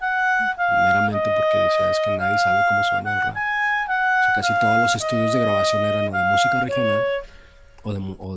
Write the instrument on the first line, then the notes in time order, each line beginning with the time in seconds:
clarinet
0.00 F#5
0.56 F5
1.11 D#5
2.18 F5
3.04 F#5
3.34 G#5
3.87 F#5
4.42 F5
4.99 D#5
6.11 F5
6.67 C#5